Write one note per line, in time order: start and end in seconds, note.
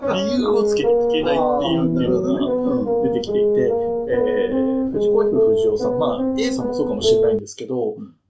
0.01 0.41 C#4
0.41 0.82 G#3
0.83 1.23 A#3
1.23 1.63 B3
1.63 2.05 E3
2.05 2.45 F#3
2.45 2.85 B3
2.85 3.26 A#3
3.27 3.68 G#3
3.68 4.09 A#3
4.11 4.51 B3
4.51 4.92 C4
4.94 5.33 G#3
5.33 5.74 A3
5.79 6.17 B3
6.17 6.58 C4
6.58 6.99 B3
7.02 7.39 A3